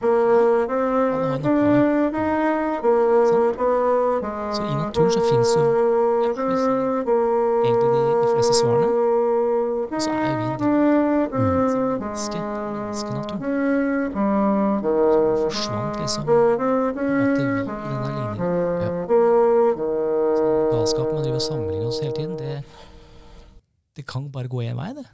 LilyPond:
\new Staff \with { instrumentName = "bassoon" } { \time 4/4 \tempo 4 = 85 ais4 c'4 d'4 dis'4 | ais4 b4 gis4 ais4~ | ais4 c'4 ais2~ | ais2 dis'4 d'4 |
c'4 gis2 cis'4 | g4 dis4 gis4 ais8 c'8 | cis'4 gis4 f4 ais4 | dis1 | }